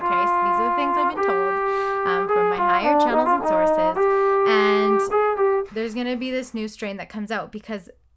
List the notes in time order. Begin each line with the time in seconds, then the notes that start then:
0.00 F4
1.16 G4
2.28 G#4
2.57 F4
2.82 D4
3.12 D#4
3.25 F4
3.43 D#4
3.95 G4
5.10 G#4
5.36 G4